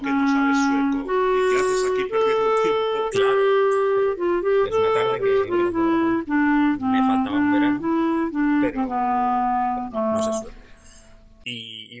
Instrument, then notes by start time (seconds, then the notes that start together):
clarinet
0.00 C#4
1.04 F#4
2.09 A4
3.12 G4
4.16 F4
4.42 G4
4.69 A4
5.19 G4
5.47 F4
5.70 E4
6.26 D4
6.77 C4
7.28 D4
7.79 E4
8.31 D4
8.73 C4
8.87 B3
9.91 A3